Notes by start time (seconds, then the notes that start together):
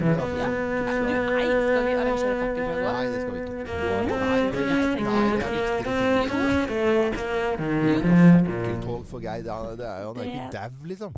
0.00 E3
0.19 B3
3.65 A#3
4.09 C4
4.54 C#4
4.97 G#3
5.41 A#3
5.84 C4
6.28 C#4
6.68 A3
7.15 A#3
7.58 D#3
8.03 F3
8.47 A#2